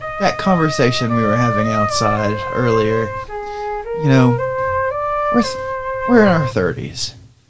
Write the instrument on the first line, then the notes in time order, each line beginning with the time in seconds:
flute
0.00 D#5
1.09 D5
1.63 D#5
1.90 D5
2.16 C5
3.28 G#4
3.85 A#4
4.38 C5
4.91 D5
5.43 C5